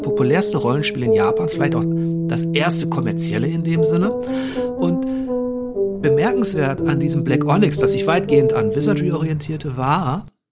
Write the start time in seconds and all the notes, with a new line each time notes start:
0.00 G#3
1.04 A3
1.52 E3
3.75 A3
4.02 B3
4.26 C4
4.54 B3
4.77 C4
5.26 B3
5.74 G3
6.04 A3
6.27 G3
6.52 F#3
6.77 E3
7.25 D3
7.76 G3
8.28 A3
8.76 D3